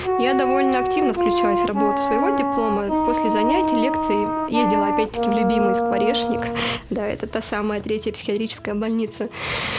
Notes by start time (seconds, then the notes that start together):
0.00 F#4
1.12 F4
1.69 C#4
2.84 D#4
4.49 D4
5.10 A#3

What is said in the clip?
я довольно активно включаюсь в работу своего диплома. После занятий, лекций ездила опять-таки в любимый скворечник. Да, это та самая третья психиатрическая больница.